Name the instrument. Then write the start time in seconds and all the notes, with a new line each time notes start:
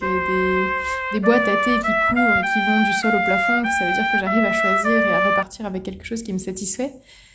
trumpet
0.01 C5
1.22 D5
1.83 E5
2.15 F5
2.42 G5
3.02 F5
3.63 G5
4.25 E5
4.83 D5